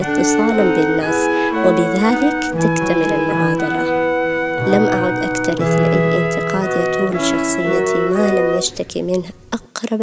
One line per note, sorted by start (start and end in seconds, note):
0.00 0.49 D4
0.00 0.52 D4
0.00 1.03 A4
0.00 1.01 F#5
0.49 0.99 C4
0.49 1.03 D#4
1.01 1.51 B3
1.01 2.03 E4
1.01 1.53 G#4
1.01 1.52 G#5
1.51 2.02 A3
1.51 2.01 C#5
1.51 2.55 F#5
2.01 2.53 B3
2.01 2.54 D#4
2.01 7.60 B4
2.53 2.78 E3
2.53 4.59 E4
2.53 3.57 G#5
2.79 3.04 F#3
3.04 3.30 G#3
3.32 3.57 E3
3.57 4.58 B3
3.57 5.59 F#5
4.58 5.58 B2
4.58 5.60 D#4
5.58 6.60 E3
5.58 6.62 G#4
5.58 6.60 E5
6.60 7.11 B3
6.60 7.12 F#4
6.60 7.11 D#5
7.13 7.64 C#4
7.13 7.64 E4
7.13 8.14 E5
7.62 8.14 F#3
7.62 8.66 F#4
7.62 8.13 A#4
8.14 8.65 B3
8.14 8.66 B4
8.14 8.65 D#5